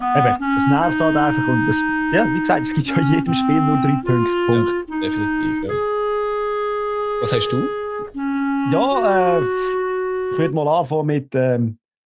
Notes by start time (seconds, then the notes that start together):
0.00 B3
0.38 C#4
0.79 D#4
2.83 C#4
3.23 C4
4.03 F4
4.88 D#4
5.66 G#4
8.14 C#4
8.90 F#4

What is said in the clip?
eben, es nervt halt einfach und es, ja, wie gesagt, es gibt ja in jedem Spiel nur drei Punkte. Punkt. Ja, definitiv, ja. Was hast du? Ja, äh, ich würde mal anfangen mit, ähm,